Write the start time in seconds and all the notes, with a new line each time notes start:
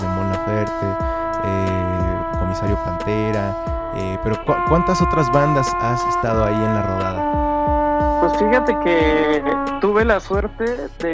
0.00 E4
4.47 F4
6.28 E4
7.14 D4
9.38 C#4